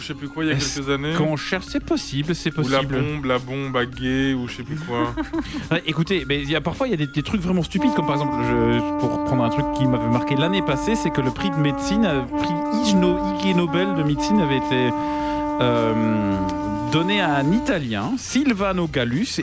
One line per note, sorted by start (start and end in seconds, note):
0.00 7.72 C#4
7.72 11.34 D4
11.34 12.25 C#4
12.28 13.63 D4
13.63 14.09 C#4
14.11 17.75 D4